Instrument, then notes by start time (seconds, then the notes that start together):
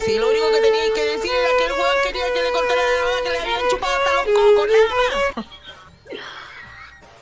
violin
0.00 A4
1.26 B4
1.68 C#5
2.13 B4
3.44 A#4
3.58 B4
3.83 C#5
4.25 G#4
4.68 A4
4.89 B4
5.11 C#5